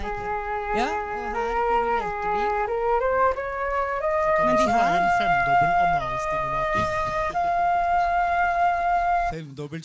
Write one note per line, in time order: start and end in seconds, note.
0.02 1.34 G#4
1.34 2.00 A#4
2.00 2.67 G#4
2.67 3.00 A#4
3.00 3.33 C5
3.35 4.01 C#5
4.01 4.67 D#5
4.67 5.99 F5
5.99 7.32 D#5
7.33 9.33 F5